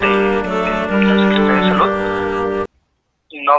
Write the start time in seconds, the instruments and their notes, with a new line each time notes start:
0.00 bassoon G3, cello A#3, oboe D4, clarinet G4
0.43 bassoon F#3, cello A3, clarinet A4
0.87 cello G3, bassoon G3, clarinet A#4
1.34 bassoon D3, clarinet A4
1.53 cello F#3
1.77 bassoon G2, cello A#3, clarinet G4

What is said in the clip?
de, la Secretaría de Salud, no